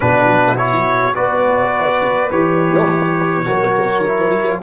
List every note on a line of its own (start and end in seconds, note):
0.00 1.16 B2
0.00 0.56 D4
0.00 1.15 F#4
0.00 0.56 B4
0.56 1.14 E4
0.56 1.14 C#5
1.14 2.31 B3
1.14 2.29 F#4
1.14 3.45 B4
1.14 2.30 D5
2.30 3.46 E3
2.30 3.45 G4
2.30 4.61 C#5
3.45 4.62 F#3
3.45 4.03 F#4
3.45 4.61 A#4
4.04 4.62 E4